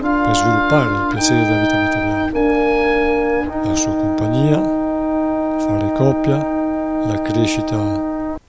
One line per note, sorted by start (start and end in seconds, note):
0.00 1.15 D4
0.00 1.17 F4
0.00 8.38 A#4
0.00 1.15 F5
1.15 2.32 D#4
1.15 2.30 D#4
1.15 2.31 G5
2.30 3.45 A#3
2.30 3.47 D4
2.30 3.47 G#5
3.47 8.38 D#4
3.47 8.38 G5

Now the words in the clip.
per sviluppare il piacere della vita materiale, la sua compagnia, fare coppia, la crescita